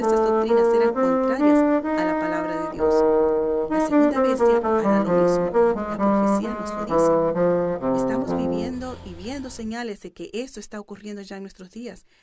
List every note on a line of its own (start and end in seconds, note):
0.00 0.46 A3
0.47 0.93 A#3
0.93 1.38 C4
1.38 1.82 D4
1.82 2.74 D#4
2.77 3.68 D#3
3.69 3.89 D#4
3.89 4.12 D4
4.14 4.37 C4
4.38 4.61 A#3
4.62 4.82 A3
4.82 5.05 G3
5.05 5.51 F3
5.52 5.74 A#3
5.74 5.97 G#3
5.98 6.41 G3
6.41 6.87 G#3
6.88 7.33 E3
7.33 7.79 F3
7.79 8.25 C3
8.26 8.71 F2